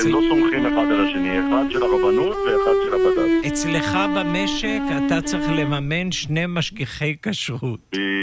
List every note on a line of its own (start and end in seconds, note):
0.00 0.55 E4
0.55 1.11 D4
1.11 1.69 C#4
1.70 2.28 F#4
2.32 2.89 G4
2.89 3.16 F#4
3.16 3.43 E4
3.43 4.60 D4
4.63 5.21 C#4
5.23 5.82 D4